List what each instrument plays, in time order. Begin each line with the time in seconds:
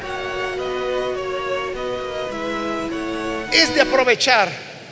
0.00 cello A#3, viola F#4, violin C#5 F#5
0.56 cello B3, violin B4 D#5
1.15 cello A#3, violin C#5
1.73 cello B3, violin B4 D#5
1.99 cello A#3
2.30 cello G#3, viola E4, violin E5
2.89 cello A3, violin C#5 F#5
3.47 cello B3, viola D#4, violin B4
3.76 violin F#4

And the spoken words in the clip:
Es de aprovechar